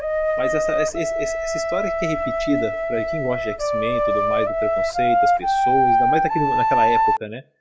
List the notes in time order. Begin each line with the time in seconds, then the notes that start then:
0.00 D#5
0.93 E5
3.58 D5
4.46 E5
4.93 F5
5.41 G5
6.28 A5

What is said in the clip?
Mas essa, essa, essa história que é repetida, para quem gosta de X-Men e tudo mais, do preconceito das pessoas, ainda mais naquele, naquela época, né?